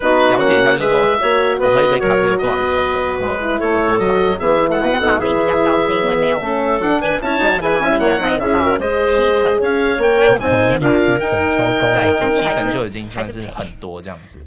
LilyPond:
<<
  \new Staff \with { instrumentName = "oboe" } { \time 4/4 \tempo 4 = 150 b'4 fis''4 e''2 | dis''4 cis''4 dis''2 | b'4 cis''4 dis''4 e''8. fis''16~ | fis''4 e''2.~ |
e''4 fis''8 gis''8 a''4 gis''4 | fis''4 e''4 dis''2 | f''4 g''4 gis''4 f''4 | g''1 | }
  \new Staff \with { instrumentName = "clarinet" } { \time 4/4 fis'2 b'4 cis''4 | b'4 ais'4 b'2~ | b'4 a'2 gis'8. a'16 | b'8 a'8 gis'2. |
a'4. b'8 cis''4 b'8 e''8 | cis''8 dis''8 gis'8 ais'8 c''2 | cis''2 c''4 ais'4~ | ais'1 | }
  \new Staff \with { instrumentName = "horn" } { \time 4/4 dis'4 cis'4 gis'4 fis'4~ | fis'1~ | fis'8 e'4. fis'4 b8 e'8~ | e'8 dis'8 e'2 b4 |
cis'4 d'4 e'8 fis'8 gis'8 e'8~ | e'8 dis'8 e'8 fis'8 gis'2~ | gis'4 ais'4 dis'4 f'4 | dis'1 | }
  \new Staff \with { instrumentName = "bassoon" } { \time 4/4 b4 ais4 gis4 ais4 | b4 fis4 b2 | gis4 a4 fis4 e4 | b,4 e2. |
a4 d'4 cis'8 dis'8 e'8 cis'8 | ais8 c'8 cis'4 gis2 | cis'4 ais4 c'4 d'4 | dis'2 dis4 dis'4 | }
>>